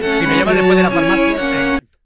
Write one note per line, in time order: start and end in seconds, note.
0.00 0.23 A3
0.00 0.44 C#4
0.00 0.23 A4
0.00 0.46 F#5
0.24 0.45 G#3
0.24 0.45 B4
0.44 0.89 F#3
0.44 0.89 F#4
0.44 1.79 C#5
0.44 0.89 A5
0.89 1.34 C#4
0.89 1.37 E4
0.89 1.35 G#5
1.36 1.79 A#3
1.36 1.79 C#4
1.36 1.79 F#5